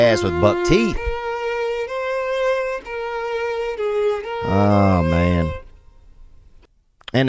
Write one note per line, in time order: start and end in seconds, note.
0.00 0.94 F4
0.95 1.87 A#4
1.87 2.81 C5
2.85 3.77 A#4
3.77 4.24 G#4
4.24 4.69 A#4
4.69 5.62 C5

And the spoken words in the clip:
ass with buck teeth. Oh man. And